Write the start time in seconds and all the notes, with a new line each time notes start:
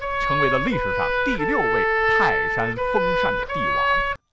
0.00 C#5
0.71 B4
1.38 A4
2.76 B4
3.48 C#5